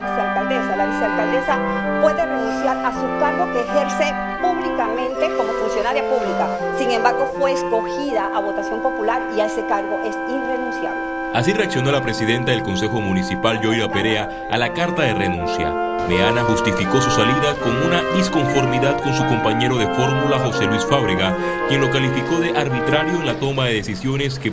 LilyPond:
<<
  \new Staff \with { instrumentName = "flute" } { \time 4/4 \tempo 4 = 82 d''4 b'4 c''8 d''8 e''4 | d''2 c''4 e''4 | f''4 g''4 a''4 g''4~ | g''1~ |
g''1 | a''8 g''8 f''4 d''4 g''4 | dis''4 f''4 g''4 f''8 dis''8 | cis''4 c''4 ais'2 | }
  \new Staff \with { instrumentName = "oboe" } { \time 4/4 g'1 | a'4 g'2 c''4~ | c''1~ | c''1~ |
c''1~ | c''2 ais'4 d''4 | c''4. ais'4. c''4 | f'8 g'8 gis'2 g'4 | }
  \new Staff \with { instrumentName = "clarinet" } { \time 4/4 b8 c'8 d'4 g4 c'4~ | c'4 b4 e'4 g'4 | a'4 g'4 f'4 e'4~ | e'1~ |
e'1 | f'8 e'8 f'2 d'4 | g'4 f'4 dis'8 d'8 c'4 | cis'8 dis'8 f'2 dis'4 | }
  \new Staff \with { instrumentName = "bassoon" } { \time 4/4 g4. f8 e8 d8 c4 | f4 g4 c4 c'8 b8 | a8 g8 f8 e8 f4 c'4~ | c'1~ |
c'1 | f4 a4 ais4 b4 | c'4 d'4 dis'4 a4 | ais4 f8 dis8 cis8 ais,8 dis4 | }
>>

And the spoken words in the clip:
vicealcaldesa, la vicealcaldesa puede renunciar a su cargo que ejerce públicamente como funcionaria pública. Sin embargo, fue escogida a votación popular y a ese cargo es irrenunciable. Así reaccionó la presidenta del Consejo Municipal, Yoira Perea, a la carta de renuncia. Meana justificó su salida con una disconformidad con su compañero de fórmula José Luis Fábrega, quien lo calificó de arbitrario en la toma de decisiones que